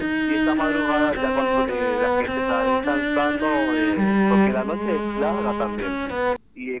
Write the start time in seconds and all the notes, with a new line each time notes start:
0.00 D#4
0.57 D4
1.16 C4
1.68 B3
2.27 C4
2.83 D4
3.39 D#4
3.96 G3
4.51 G#3
5.81 C#4
6.10 B3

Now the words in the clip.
Y esta madrugada ya cuando eh, la gente estaba descansando, eh, porque la noche es larga también. Y